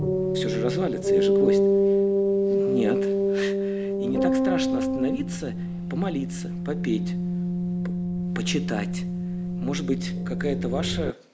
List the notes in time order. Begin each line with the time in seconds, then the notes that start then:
0.00 F#3
1.03 G3
4.14 C4
5.16 F3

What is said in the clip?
все же развалится, я же гвоздь. Нет. И не так страшно остановиться, помолиться, попеть, почитать. Может быть, какая-то ваша